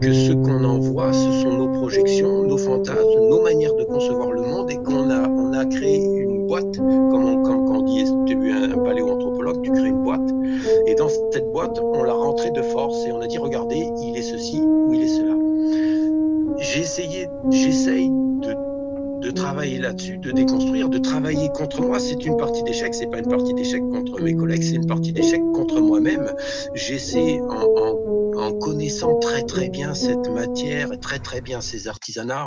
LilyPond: \new Staff \with { instrumentName = "tuba" } { \time 4/4 \tempo 4 = 62 c4 c'4 g4 a4 | b4 c'4 g4 c'4~ | c'4 b4 c'4 a4 | ais2. dis'4~ |
dis'4 cis'4 c'4 cis'4 | fis4 c'4 cis'8 b8 ais4 | b4 e4 e'8 dis'8 cis'4 | b8 a8 gis4 ais8 fis8 b4 | }